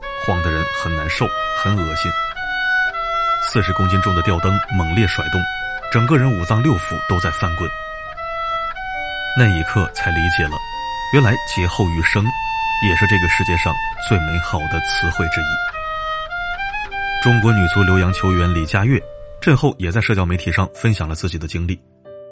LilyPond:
\new Staff \with { instrumentName = "oboe" } { \time 4/4 \tempo 4 = 103 cis''2 dis''4 e''4 | fis''4 e''4 dis''4. e''8 | fis''2 e''8 dis''4.~ | dis''2 e''4 fis''4~ |
fis''4 g''4 ais''2~ | ais''4 a''2. | f''4 g''4 f''4 dis''4 | f''8 g''16 gis''16 g''4 f''4 dis''4 | }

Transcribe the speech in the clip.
晃的人很难受，很恶心。四十公斤重的吊灯猛烈甩动，整个人五脏六腑都在翻滚。那一刻才理解了，原来劫后余生，也是这个世界上最美好的词汇之一。中国女足留洋球员李佳悦。震后也在社交媒体上分享了自己的经历。